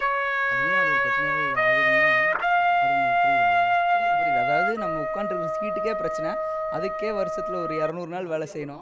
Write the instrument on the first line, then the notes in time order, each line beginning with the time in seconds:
trumpet
0.00 C#5
1.55 D#5
2.41 F5
4.75 D#5